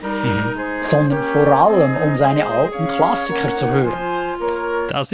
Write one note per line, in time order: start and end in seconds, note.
0.00 0.52 G3
0.00 1.09 D#4
0.00 0.56 A#4
0.52 1.07 G#3
0.52 1.09 G#4
0.52 1.11 C5
1.09 1.64 A#3
1.09 1.65 C#4
1.09 1.64 G4
1.09 1.62 C#5
1.62 1.89 C4
1.62 2.17 C4
1.62 2.20 G#4
1.62 2.71 D#5
1.89 2.17 D#4
2.17 2.72 G#3
2.17 3.30 G#4
2.17 2.71 C5
2.71 3.27 C#4
2.71 3.80 C#5
2.71 3.27 F5
3.27 3.82 A#3
3.27 3.55 C#4
3.27 3.82 F#5
3.55 3.82 D#4
3.82 4.37 F3
3.82 4.91 F4
3.82 4.36 C5
3.82 4.37 G#5
4.39 4.91 A#3
4.39 4.91 A#4
4.39 4.91 C#5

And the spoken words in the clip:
mhm. sondern vor allem, um seine alten Klassiker zu hören. Das